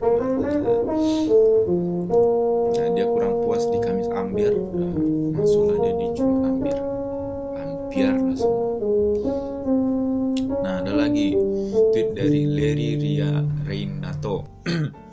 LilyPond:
\new Staff \with { instrumentName = "tuba" } { \time 4/4 \tempo 4 = 143 ais8 c'8 d'8 ais8 dis'4 a4 | f4 ais2.~ | ais2~ ais16 gis8 fis8 f8 dis16~ | dis8. gis4 ais4 c'4 cis'16~ |
cis'2. c'4 | ais4 gis4 cis'4 c'4~ | c'4 cis'4 d'4 g4 | a4 d2. | }